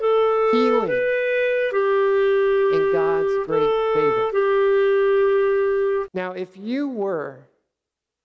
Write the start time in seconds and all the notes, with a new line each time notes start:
0.00 A4
0.87 B4
1.72 G4
3.48 A4
4.32 G4